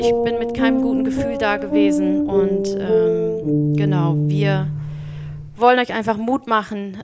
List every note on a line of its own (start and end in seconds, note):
0.00 0.57 A#3
0.57 1.15 C4
1.15 1.70 C#4
1.70 2.27 D4
2.30 2.86 G3
2.86 3.42 A3
3.42 4.58 D3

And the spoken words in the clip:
Ich bin mit keinem guten Gefühl da gewesen. Und ähm, genau, wir wollen euch einfach Mut machen.